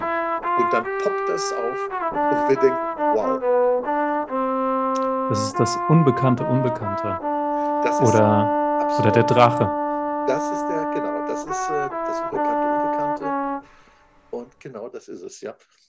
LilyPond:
\new Staff \with { instrumentName = "trombone" } { \time 4/4 \tempo 4 = 141 e'4 f'4 g'2~ | g'8 fis'16 e'16 d'4 e'4 d'8 c'8 | b4 d'4 c'2~ | c'4 f'2 dis'4 |
e'4 d'2.~ | d'1~ | d'2. fis'4 | e'4 d'2 cis'4 | }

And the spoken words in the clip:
Und dann poppt das auf und wir denken, wow. Das ist das unbekannte Unbekannte. Das oder, oder der Drache. Das ist der, genau, das ist äh, das unbekannte Unbekannte. Und genau das ist es, ja.